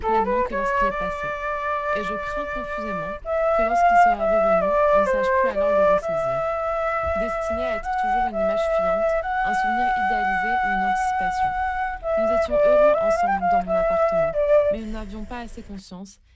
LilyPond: \new Staff \with { instrumentName = "flute" } { \time 4/4 \tempo 4 = 130 a'8 b'8 cis''4 d''2~ | d''2. e''4 | f''4 e''4 d''4 c''4 | d''4 e''2.~ |
e''4 fis''4 e''2 | fis''1~ | fis''2 e''4 d''4 | e''8 f''16 g''16 f''8 e''4. d''4 | }